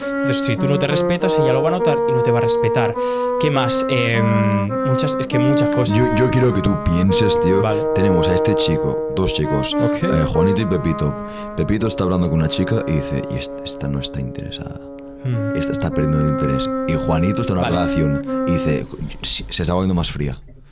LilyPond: \new Staff \with { instrumentName = "bassoon" } { \time 4/4 \tempo 4 = 102 cis'4 fis8 f8 dis4 ais4~ | ais4 b4 c'4 g4 | c'4 d'4 dis'4 gis4 | ais4 dis2. |
dis'8 d'8 c'8 ais8 gis2 | cis1~ | cis2 cis'4 c'4~ | c'2 cis'4 c'4 | }